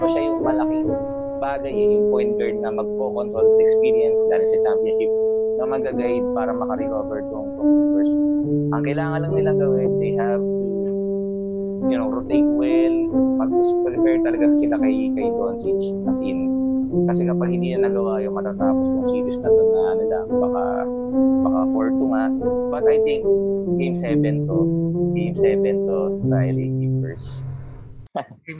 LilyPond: \new Staff \with { instrumentName = "tuba" } { \time 4/4 \tempo 4 = 71 e'8 dis'8 cis'4 gis2 | a2. b4 | cis'4 d'4 d4 g4~ | g2 c'8 d'8 e'8 c'8 |
f'8 e'8 d'8 c'8 ais8 g8 c'4 | f4 g4 c'8 b8 a4 | b4 c'4. b8 a8 g8 | f8 d8 e8 f8 g4 c4 | }